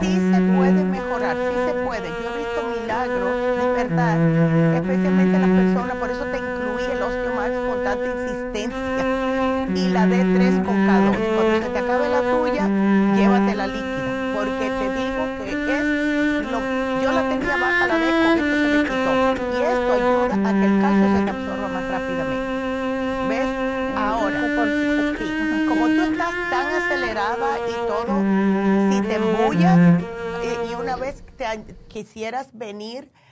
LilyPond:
\new Staff \with { instrumentName = "cello" } { \time 4/4 \tempo 4 = 62 fis4 b4 ais4 b4 | e4 fis4 b2~ | b4 c'4 fis4 g8 a8 | b4 g4 c'2 |
d'4 c'4 f'8 e'8 d'8 c'8 | b4 g4 c'2~ | c'4 d'4 dis'4 f'4 | ais4 g4 a8 f8 ais4 | }